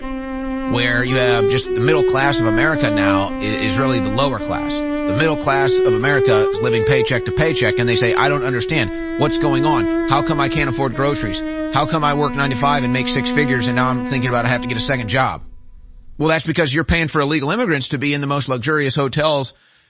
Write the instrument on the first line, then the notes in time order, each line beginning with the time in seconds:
viola
0.00 C4
1.06 G4
1.64 F#4
2.20 E4
2.72 D4
3.26 C4
4.38 D4
5.47 F#4
6.00 G4
6.55 A4
7.09 F#4
8.73 E4
10.92 D#4
12.00 B3